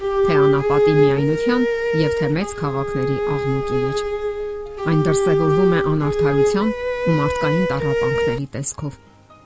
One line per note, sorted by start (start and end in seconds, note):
0.00 0.59 G4
0.59 1.17 G#4
1.17 2.37 A#4
2.39 4.78 G#4
4.78 5.98 G4
6.01 6.60 G#4
6.60 7.79 B4
7.79 8.38 A#4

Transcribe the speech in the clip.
թե անապատի միայնության եւ թե մեծ քաղաքների աղմուկի մեջ։ Այն դրսևորվում է անարթարության ու մարդկային տարապանքների տեսքով։